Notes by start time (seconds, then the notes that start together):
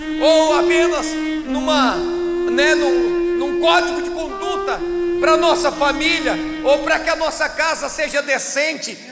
0.00 D#4
0.48 F4
0.96 D#4
1.44 C4
1.92 F4
4.28 G4
4.79 F4
5.71 D#4